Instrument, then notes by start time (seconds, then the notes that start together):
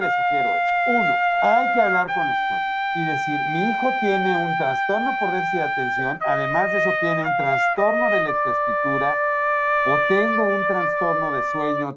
trumpet
0.00 F5
2.07 G5
6.20 D#5
7.24 F5
7.77 D#5
8.27 D5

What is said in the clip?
les sugiero es, uno, hay que hablar con la escuela y decir, mi hijo tiene un trastorno por déficit de atención, además de eso tiene un trastorno de lectoescritura, o tengo un trastorno de sueño,